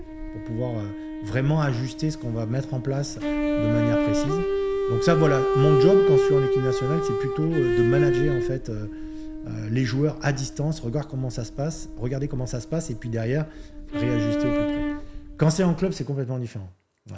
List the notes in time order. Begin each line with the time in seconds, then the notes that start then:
0.00 D#4
3.21 D4
4.27 G4
7.51 F4
8.57 D#4
13.92 D4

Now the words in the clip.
pour pouvoir euh, vraiment ajuster ce qu'on va mettre en place de manière précise. Donc ça, voilà, mon job quand je suis en équipe nationale, c'est plutôt euh, de manager en fait euh, les joueurs à distance, regarder comment ça se passe, regarder comment ça se passe, et puis derrière réajuster au plus près. Quand c'est en club, c'est complètement différent.